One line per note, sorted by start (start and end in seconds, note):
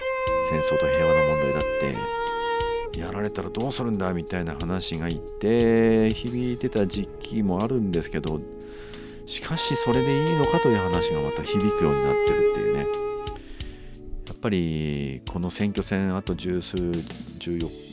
0.00 1.90 C5
1.94 2.85 A#4
2.85 9.52 G#4
9.53 11.44 A#4
11.45 13.35 G#4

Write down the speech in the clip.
戦争と平和の問題だって。やられたらどうするんだみたいな話が言って響いてた時期もあるんですけどしかしそれでいいのかという話がまた響くようになってるっていうね。っぱりこの選挙戦あと十数14